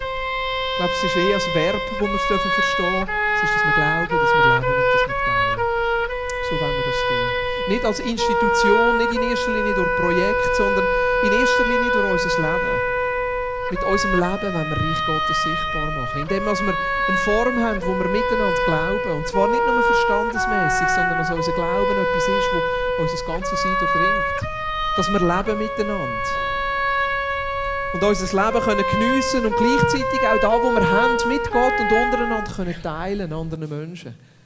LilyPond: \new Staff \with { instrumentName = "oboe" } { \time 4/4 \tempo 4 = 59 c''2 cis''4 gis'4 | ais'8 b'8 cis''8 ais'8 b'2 | ais'4 b'2.~ | b'4. cis''8 dis''2 |
cis''4. b'4. ais'4 | fis'4 b'2 cis''4 | dis''4 cis''2. | c''4 ais'8 c''8 ais'4 gis'4 | }